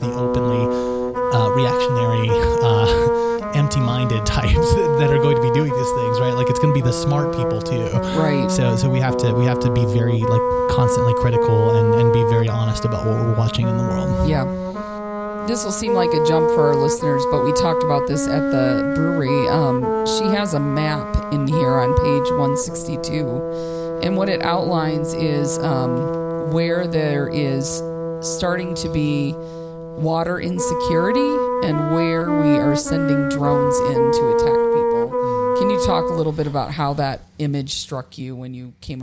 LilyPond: \new Staff \with { instrumentName = "bassoon" } { \time 4/4 \tempo 4 = 53 b,4 b4 ais4 gis4 | ais4 b4 e4 fis4 | b,4 b4 ais4 gis4 | fis4 gis4 ais4 b4 |
cis'4 b8 a8 gis4 b4 | e1~ | e2. b4 | e'8 d'8 cis'8 b8 ais4 b4 | }